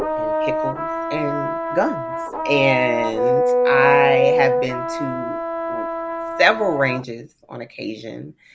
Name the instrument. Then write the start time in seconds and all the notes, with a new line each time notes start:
trombone
0.00 D#4
0.75 E4
2.36 D#4
3.13 B3
4.68 E4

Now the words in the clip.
and pickles and guns. And I have been to several ranges on occasion,